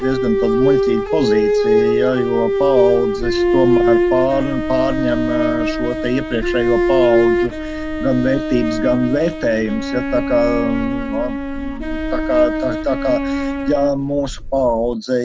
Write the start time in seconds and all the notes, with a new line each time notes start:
0.00 G4
1.06 G#4
2.14 G4
3.21 F4
4.28 D#4
6.41 F4
7.50 D#4
9.65 C#4
11.80 D#4
12.85 C#4